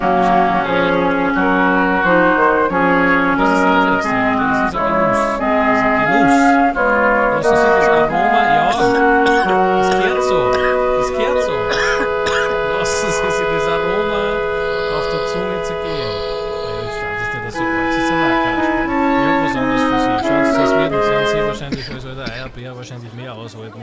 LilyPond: <<
  \new Staff \with { instrumentName = "flute" } { \time 4/4 \tempo 4 = 89 fis'4 gis'4 ais'4 c''4 | cis''4 dis''2 cis''4 | dis''4 f''4 cis''4 dis''4 | f''4 fis''2 dis''4~ |
dis''8 e''16 dis''16 e''2.~ | e''1~ | e''2 gis''2 | a''4 gis''8 fis''8 e''4 dis''4 | }
  \new Staff \with { instrumentName = "oboe" } { \time 4/4 cis'2 fis'2 | gis'4 ais'4 gis'8 fis'8 e'4 | gis'2 f'4 fis'4 | gis'4 fis'4 ais'4 b'4~ |
b'1~ | b'1~ | b'4 gis'4 b'2 | cis''4 dis''4 gis'8 ais'8 c''4 | }
  \new Staff \with { instrumentName = "clarinet" } { \time 4/4 ais4 cis'2 dis'4 | cis'2 c'4 gis4 | c'4 cis'4 gis4 ais4 | b4 cis'4 fis'2~ |
fis'4 gis'2.~ | gis'1~ | gis'2 e'2~ | e'4 dis'4 e'8 fis'8 gis'4 | }
  \new Staff \with { instrumentName = "bassoon" } { \time 4/4 fis4 f4 fis4 f8 dis8 | f4 fis4 gis4 cis4 | gis4 cis'4 b4 ais4 | gis4 ais4 fis4 b4~ |
b4 e2.~ | e1~ | e2. e'8 dis'8 | cis'4 c'4 cis'4 gis4 | }
>>